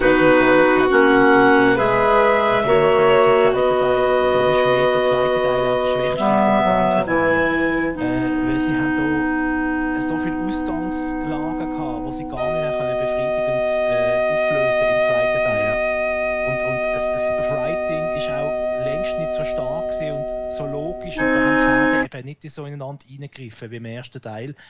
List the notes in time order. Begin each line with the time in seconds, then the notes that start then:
0.00 B3 D#4 F#4 B4
0.89 A#3 C#4 F#5
1.75 G#3 G#4 B4 E5
2.65 A#3 F#4 C#5
3.53 B3 B4 D#5
6.16 G3 B3 E5
6.63 F#3
7.06 E3 E4 G#5
7.94 B3 D#4 F#5
12.35 F#4 D#5
21.15 C4 D#4 G#5